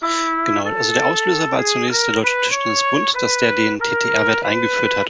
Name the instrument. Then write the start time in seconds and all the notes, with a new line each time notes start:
trumpet
0.01 E4
0.64 A4
1.57 G#4
1.90 A#4
2.22 B4
2.49 C#5
3.14 B4
3.80 A#4
4.43 B4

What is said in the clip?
Genau, also der Auslöser war zunächst der Deutsche Tischtennisbund, dass der den TTR-Wert eingeführt hat